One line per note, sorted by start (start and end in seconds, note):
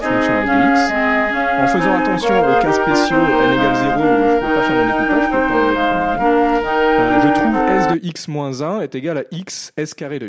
0.00 0.45 C4
0.00 0.42 D#4
0.00 2.21 G#4
0.00 0.44 D#5
0.42 0.86 C#4
0.42 0.88 C#4
0.42 0.87 F5
0.87 1.32 G#3
0.87 1.28 C4
0.87 1.32 D#5
1.28 1.72 C#4
1.28 1.76 C#4
1.28 1.77 F5
1.76 2.20 C4
1.76 2.21 D#4
1.76 2.21 G#5
2.20 2.64 A#3
2.20 2.43 A#4
2.20 2.41 C#5
2.20 2.65 F5
2.41 2.64 G#4
2.41 2.62 C5
2.62 2.88 D#4
2.62 2.86 G4
2.62 3.06 A#4
2.62 3.53 G5
2.87 3.10 D4
2.87 3.07 F4
3.07 3.32 C4
3.07 3.95 D#4
3.07 3.98 C5
3.32 3.54 A#3
3.55 4.00 G#3
3.55 4.40 F5
3.97 4.41 A#3
3.97 4.41 D4
3.97 5.30 A#4
4.40 4.85 D#3
4.40 6.17 D#4
4.40 5.72 G5
4.88 5.07 D#4
5.07 5.29 D4
5.30 5.51 C4
5.30 6.18 C5
5.51 5.73 A#3
5.74 6.18 G#3
5.74 6.62 F5
6.18 6.61 A#3
6.18 6.63 D4
6.18 7.50 A#4
6.61 7.05 D#3
6.61 7.94 D#4
6.61 7.51 G5
7.08 7.51 D4
7.51 7.94 C4
7.51 7.94 A4
7.51 7.94 F#5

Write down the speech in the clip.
fonction S de x, en faisant attention aux cas spéciaux n égale 0 où je pouvais pas faire mon découpage, je pouvais pas enlever le premier lien, euh, je trouve S de x moins 1 est égal à x S carré de